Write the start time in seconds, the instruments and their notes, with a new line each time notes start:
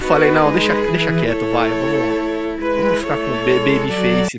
0.00 cello B3, viola D#4, violin F#4 B4
0.42 cello G#3, violin G#4
0.86 cello E3, viola E4
1.26 cello A3, violin A4 C#5
2.60 cello G#3, violin B4
3.01 cello A3, violin A4 C#5
3.48 cello G#3
3.87 cello F#3, viola F#4, violin D5